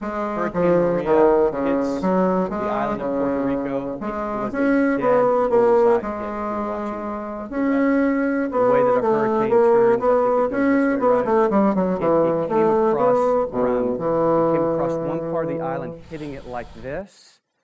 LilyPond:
\new Staff \with { instrumentName = "bassoon" } { \time 4/4 \tempo 4 = 120 gis4 f4 dis4 cis4 | fis4 gis4 cis2 | gis4 cis'4 b4 ais4 | gis2. cis'4~ |
cis'4 b4 a4 ais4 | b4 cis'4 b8 a8 g8 fis8 | e4 a4 b4 b,4 | e1 | }